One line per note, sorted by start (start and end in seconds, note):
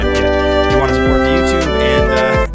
0.00 0.82 B3
0.00 0.83 D4
0.00 1.64 G4
0.00 0.82 D5
0.83 1.67 C4
0.83 1.64 C4
0.83 1.65 E5
1.64 2.46 F#3
1.64 2.46 A3
1.64 2.46 A4
1.64 2.06 D5
2.06 2.46 C5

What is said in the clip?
if you, you want to support the YouTube. And uh,